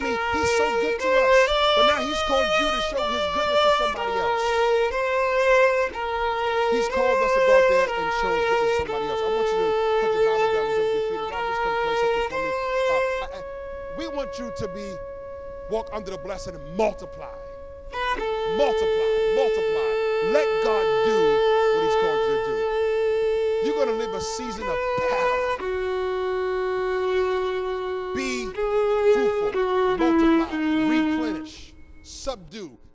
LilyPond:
\new Staff \with { instrumentName = "violin" } { \time 4/4 \tempo 4 = 61 ais'4 c''8 d''8 dis''4 d''4 | ais'4 c''4 ais'4 c''4 | ais'4 a'2~ a'8 ais'8~ | ais'8 c''4 cis''2~ cis''8~ |
cis''2~ cis''16 b'16 a'4.~ | a'1~ | a'4 b'4 fis'2~ | fis'4 gis'4 fis'8 e'8 dis'4 | }